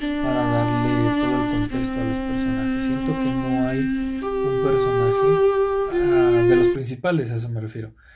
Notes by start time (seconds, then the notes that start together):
0.00 D4
1.70 C4
4.22 G4
5.91 F4